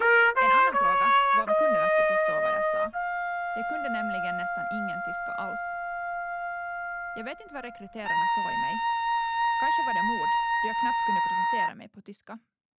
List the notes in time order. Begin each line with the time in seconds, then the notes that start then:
0.00 A#4
0.35 C5
0.73 C#5
1.47 D#5
2.92 F5
8.05 A#5